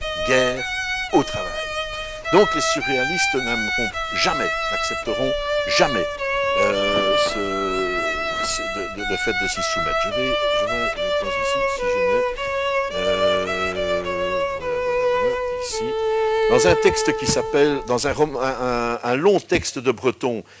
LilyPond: \new Staff \with { instrumentName = "violin" } { \time 4/4 \tempo 4 = 107 dis''4 fis''4 dis''2 | e''4 g''4 fis''4 e''4~ | e''4 d''2 cis''4 | d''4 e''2. |
fis''4 e''4 d''4 e''8 d''8 | cis''4 b'4 cis''4 d''4 | e''8 d''8 cis''4 b'2 | a'1 | }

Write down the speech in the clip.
Guerre au travail. Donc les surréalistes n'aimeront jamais, n'accepteront jamais euh, le fait de s'y soumettre. Je vais, je, pense ici, si je n'ai, euh, voilà, voilà, voilà, ici, dans un texte qui s'appelle, dans un, un, long texte de Breton